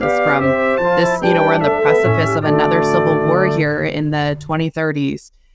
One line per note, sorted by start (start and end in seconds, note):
0.00 0.41 B3
0.00 0.81 G4
0.00 0.39 D5
0.00 0.40 F5
0.39 0.78 C4
0.39 1.20 C5
0.39 0.77 E5
0.77 1.19 F3
0.77 1.17 A5
0.84 1.03 F4
1.03 1.21 E4
1.20 1.62 G3
1.20 1.82 D4
1.20 1.59 B4
1.20 1.60 G5
1.59 2.03 A3
1.59 2.20 A4
1.59 2.41 E5
1.84 2.02 B3
2.02 2.44 A2
2.02 2.42 C#4
2.23 2.41 G4
2.41 3.65 D3
2.41 3.66 A3
2.41 3.63 F#4
2.41 3.63 D5